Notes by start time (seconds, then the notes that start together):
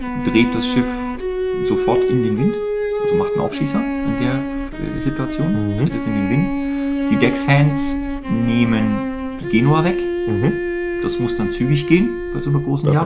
0.00 B3
1.18 F#4
2.37 G#4
3.51 C#4
4.72 D#4
5.88 C#4
8.22 C4
9.43 F4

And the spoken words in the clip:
dreht das Schiff sofort in den Wind, also macht einen Aufschießer in der äh, Situation, Mhm. dreht es in den Wind. Die Deckshands nehmen die Genua weg. Mhm. Das muss dann zügig gehen bei so einer großen Da Yacht.